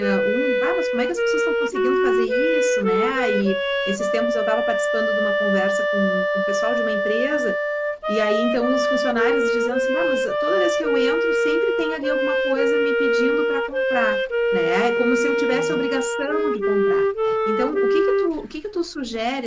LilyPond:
\new Staff \with { instrumentName = "clarinet" } { \time 4/4 \tempo 4 = 105 b'2 ais'4 fis'4 | b'4 a'8 b'8 cis''4 d''4~ | d''1~ | d''2 dis''4 d''4 |
ais'4 c''4 d''4 ais'4~ | ais'4 c''4 ais'2 | c''4 ais'2.~ | ais'8 gis'8 g'4 a'4 g'4 | }